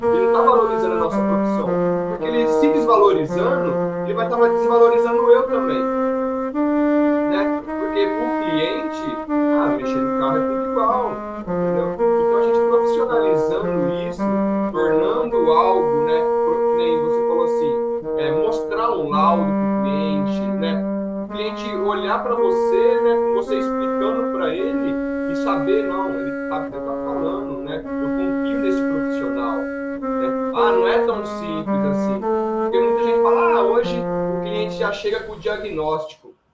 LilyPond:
\new Staff \with { instrumentName = "bassoon" } { \time 4/4 \tempo 4 = 55 ais8 a8 g8 f8 dis4 f4 | ais4 c'4 d'4 dis'4~ | dis'8 d'8 c'4 gis8 f8 ais4 | dis8 f8 g8 dis8 ais2~ |
ais8 dis4 g2 gis8~ | gis8 ais4 c'4 cis'4.~ | cis'8 cis4 cis'2 c'8 | ais8 gis8 g8 a8 ais4 f4 | }